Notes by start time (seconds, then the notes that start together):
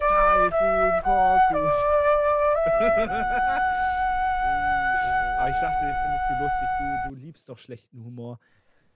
0.00 D5
0.50 E5
1.02 F#5
1.53 D5
2.54 E5
3.06 F#5